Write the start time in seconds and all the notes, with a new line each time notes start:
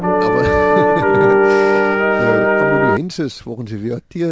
0.00 F#3 D4 A4 D5
1.00 G3 G4 A#4
1.99 D#4